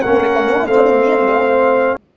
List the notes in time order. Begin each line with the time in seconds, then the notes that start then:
0.00 C#4 A#4 F#5
0.06 A#3
0.65 A3 C4 C5 F5